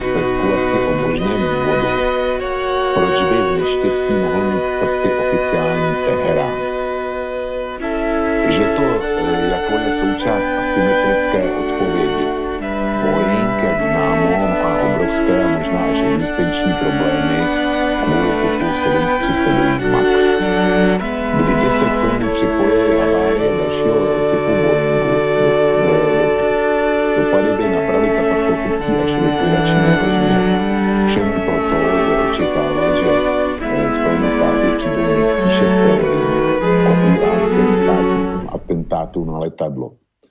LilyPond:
<<
  \new Staff \with { instrumentName = "violin" } { \time 4/4 \tempo 4 = 50 b'4 dis''4 fis''4 dis''4~ | dis''2~ dis''8 e''4 fis''8~ | fis''8 g''4 fis''4 e''4.~ | e''4. fis''2 g''8~ |
g''8 fis''4 e''4 cis''4 d''8~ | d''2. e''4 | fis''2 e''4 d''4 | e''8 d''8 cis''4 b'4 a'4 | }
  \new Staff \with { instrumentName = "violin" } { \time 4/4 fis'4 b'4 cis''4 b'4~ | b'2~ b'8 a'4.~ | a'8 b'4 fis'4 b'4 a'8~ | a'2~ a'8 b'4.~ |
b'8 a'4 b'4 a'4.~ | a'1~ | a'2~ a'8 g'8 fis'4 | e'4. a'8 fis'8 gis'4 fis'8 | }
  \new Staff \with { instrumentName = "viola" } { \time 4/4 dis'4 fis'2.~ | fis'2~ fis'8 e'4 d'8~ | d'2.~ d'8 cis'8 | d'8 e'8 cis'8 d'2~ d'8 |
e'8 fis'8 d'8 b4 e'4 fis'8~ | fis'2. cis'4 | d'2 cis'4 d'4 | b4 a4. gis8 a16 b16 cis'8 | }
  \new Staff \with { instrumentName = "cello" } { \time 4/4 b,4 b4 ais4 b4~ | b2~ b8 cis'4 d'8~ | d'8 b4 a4 g4 a8 | b8 cis'8 a8 d'8 cis'8 b8 a8 b8 |
cis'8 d'8 fis8 gis4 a4 d8~ | d2 d'4 a4 | d8 e8 fis8 g8 a4 b4 | gis4 a8 fis8 dis8 f8 fis4 | }
>>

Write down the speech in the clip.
spekulaci o možném důvodu, proč by v neštěstí mohl mít prsty oficiální Teherán. Že to eh, jako je součást asymetrické odpovědi Boeing, jak známo, má obrovské a možná až existenční problémy kvůli typu 737 MAX. Kdyby se k tomu připojily havárie dalšího typu Boeingu, do, eh, do, dopady by nabrali katastrofický až likvidační rozměr. Už jen proto lze očekávat, že eh, Spojené státy přijdou nejspíše s teorií o iránském státním atentátu na letadlo